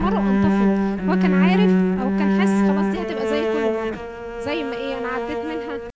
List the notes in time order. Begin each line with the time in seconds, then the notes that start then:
0.00 G3
0.98 F#3
1.97 G3
2.95 A3
3.94 A#3